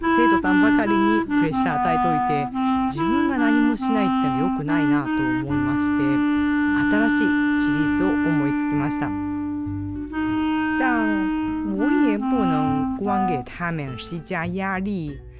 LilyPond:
\new Staff \with { instrumentName = "clarinet" } { \time 4/4 \tempo 4 = 143 e'4 d'4 e'4 d'8 c'8 | b2 c'4 e'4 | d'4 c'2 d'4 | dis'4 d'2.~ |
d'1~ | d'1 | dis'1 | d'4 c'2 b4 | }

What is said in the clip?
生徒さんばかりにプレッシャー与えておいて自分が何もしないっていうのは良くないなと思いまして新しいシリーズを思いつきました。但我也不能光给他们施加压力，